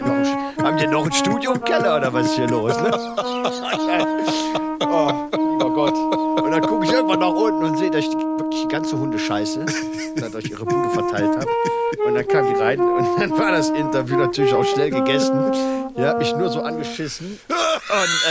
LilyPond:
\new Staff \with { instrumentName = "saxophone" } { \time 4/4 \tempo 4 = 113 cis'4 dis'4 cis'8. b16 ais4 | dis'4 ais4 b4 dis'4~ | dis'4 d'4 dis'2~ | dis'1~ |
dis'1 | f'4 dis'8 ais'4 gis'8 g'4 | f'4 dis'4. f'8 g'4 | c'2 ais2 | }